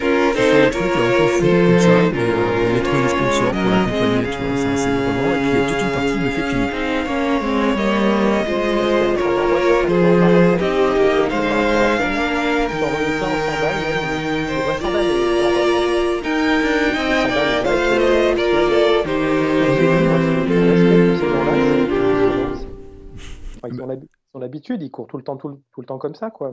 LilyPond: <<
  \new Staff \with { instrumentName = "violin" } { \time 4/4 \tempo 4 = 85 ais'8 c''8 cis''4 c''4 ais'4 | cis''4 dis''4 f''2~ | f''2. dis''4~ | dis''4 cis''4 c''4 dis''4 |
f''2 g''2~ | g''4 ais''2 g''4~ | g''4 f''8 dis''8 d''4 c''4~ | c''4 a'4 ais'4 g'4 | }
  \new Staff \with { instrumentName = "violin" } { \time 4/4 f'8 a'8 ais'4 a'4 f'4~ | f'4 ais'8 gis'2~ gis'8~ | gis'2 cis''2 | c''4 ais'4 gis'4 g'4 |
c''4 ais'2.~ | ais'8 c''8 d''2 ais'4 | dis''8 d''8 c''4 ais'8 a'8 g'4~ | g'4 f'2. | }
  \new Staff \with { instrumentName = "viola" } { \time 4/4 cis'8 dis'8 f'4. dis'8 cis'4~ | cis'4. c'8 cis'2~ | cis'4. dis'8 cis'8 c'8 ais4 | f'2. dis'4~ |
dis'4 d'4 dis'2~ | dis'4 f'2 dis'4~ | dis'4 f'2 dis'4 | c'2 ais8 c'8 d'4 | }
  \new Staff \with { instrumentName = "cello" } { \time 4/4 cis'8 c'8 ais4 f4 ais,4 | ais8 gis8 fis8 gis8 cis2~ | cis4 cis'8 c'8 ais8 gis8 g4 | gis4 ais4 f4 c'8 ais8 |
gis4 ais4 dis2~ | dis4 ais2 dis'8 d'8 | c'8 ais8 a4 ais4 dis4 | e4 f4 d4 ais,4 | }
>>